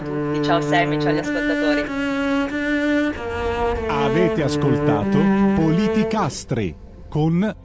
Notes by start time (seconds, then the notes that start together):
0.00 D3
1.23 D4
1.86 C#4
2.49 D4
3.16 A#3
3.76 A3
4.39 D3
5.01 G3
5.60 A3